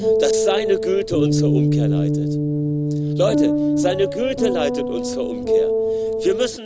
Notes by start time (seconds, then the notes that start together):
0.00 A3
1.11 D3
3.30 D4
3.82 C#4
4.37 B3
5.44 A3